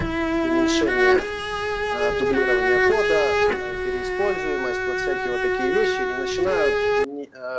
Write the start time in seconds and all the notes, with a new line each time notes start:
0.00 E4
0.87 F#4
1.18 G#4
2.34 F#4
2.91 G#4
3.52 F#4
6.48 G#4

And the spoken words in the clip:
уменьшения дублирования кода, переиспользуемость, вот всякие вот такие вещи, и начинают